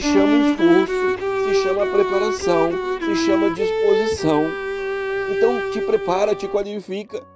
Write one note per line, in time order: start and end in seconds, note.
0.01 0.58 D4
0.58 0.87 E4
0.87 1.17 F#4
1.20 1.79 G4
1.79 2.39 F#4
2.41 2.70 G4
2.70 3.00 F#4
3.00 3.57 E4
3.57 4.17 A4
4.17 6.57 G4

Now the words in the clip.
chama esforço, se chama preparação, se chama disposição. Então te prepara, te qualifica,